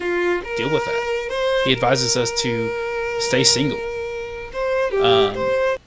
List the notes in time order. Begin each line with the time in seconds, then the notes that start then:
0.00 F4
0.44 A#4
1.29 C5
1.72 A#4
4.53 C5
4.91 G4
5.35 C5